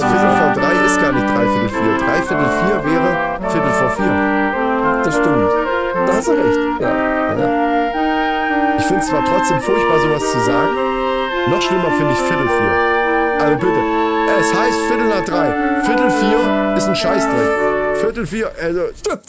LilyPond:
<<
  \new Staff \with { instrumentName = "flute" } { \time 4/4 \tempo 4 = 106 g'4 d''4 b'4 c''4~ | c''2 d''4 ais'4 | c''4 d''4 c''4 ais'4 | dis''4 f''4 g''2 |
a''4 ais''2. | a''2 g''2 | a''2. fis''4~ | fis''4 e''4. d''4. | }
  \new Staff \with { instrumentName = "oboe" } { \time 4/4 d'4 a'4 g'8 b'8 a'8 g'8 | fis'4 g'4 a'4 g'4~ | g'8 f'4 ais'4 a'8 ais'4 | g'4 ais'2. |
c''4 d''4 ais'4 c''4~ | c''4 d''2. | cis''2. a'4 | b'2 a'2 | }
  \new Staff \with { instrumentName = "clarinet" } { \time 4/4 b4 d'2 e'4 | a4 c'8 ais8 a4 d'4 | c'4 d'8. dis'16 f'8 c'8 d'4 | dis'4 d'4 dis'2~ |
dis'4 f'4 g'2 | f'2. e'8 d'8 | e'2. d'4~ | d'2 cis'4 fis'4 | }
  \new Staff \with { instrumentName = "bassoon" } { \time 4/4 g4 fis4 g4 c4 | d4 e4 fis4 g4 | a4 ais4 f'8 f8 ais4 | c'4 ais4 dis'4 d'4 |
c'4 ais4 dis'8 d'8 c'4 | f'8 e'8 d'8 c'8 ais2 | a2. d'8 cis'8 | b8 a8 g4 a4 d4 | }
>>